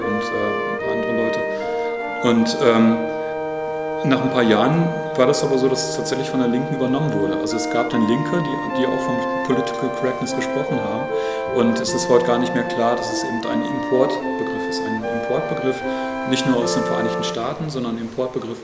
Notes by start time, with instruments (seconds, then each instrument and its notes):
0.00 tuba A#3, trombone F4, horn A#4, trumpet D5
0.40 tuba G#3
0.78 tuba G3, trombone D#4, trumpet D#5
1.59 tuba A#3, trumpet F5
1.99 trombone D4
2.36 tuba D#3, trombone D#4, trumpet G5
7.10 tuba D#4
7.50 trumpet F5
7.90 tuba D4, trombone F4, trumpet A#5
8.69 tuba C4, horn C5, trumpet A5
9.49 tuba A#3, horn D5, trumpet G5
10.26 tuba C4, trombone E4, horn C5
10.65 tuba A#3, trombone D4
11.07 tuba A3, trombone E4
11.47 tuba G3
11.86 tuba F3, trombone F4, trumpet A5
12.65 tuba F4
13.09 tuba E4
13.42 tuba D4, horn D5, trumpet A#5
14.19 tuba C4, horn A4, trumpet A5
14.99 tuba A#3, horn D5, trumpet G5
15.79 tuba C4, trombone E4, horn C5
16.59 tuba F3, trombone A4, trumpet D5